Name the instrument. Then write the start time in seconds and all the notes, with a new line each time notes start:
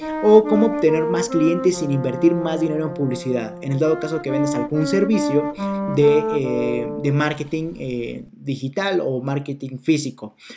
bassoon
0.00 D#4
0.43 D4
0.86 A#3
1.27 C4
1.69 F3
3.82 F4
4.25 D4
4.72 C#4
5.10 D4
5.56 G3
5.98 A3
6.40 D3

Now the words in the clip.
o cómo obtener más clientes sin invertir más dinero en publicidad, en el dado caso que vendas algún servicio de, eh, marketing eh, digital o marketing físico,